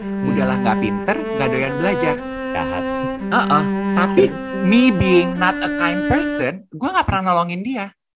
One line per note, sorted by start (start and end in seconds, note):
0.00 1.07 G3
1.07 1.61 A3
1.65 2.18 B3
2.18 3.19 C4
3.19 4.26 G3
4.31 5.36 C4
5.36 6.42 D4